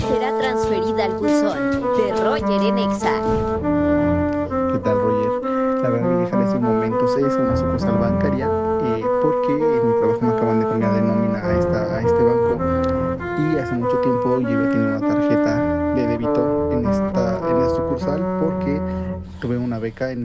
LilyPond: \new Staff \with { instrumentName = "bassoon" } { \time 4/4 \tempo 4 = 100 a2 d'8 cis'8 b8 a8 | g4 a4 d'4. c'8 | b4 c'4 f8 g8 a8 b8 | c'4 g4 a4 b4 |
ais4 a4 g4 f4 | ais4 c'4 f'4 b4 | cis'4 d'2 d4 | g8 fis8 e4 fis2 | }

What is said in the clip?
será transferida al buzón de Roger Enexa. ¿Qué tal, Roger? La verdad, mi queja en estos momentos es una sucursal bancaria eh, porque en mi trabajo me acaban de cambiar de nómina a, esta, a este banco y hace mucho tiempo yo había tenido una tarjeta de débito en esta, en esta sucursal porque tuve una beca en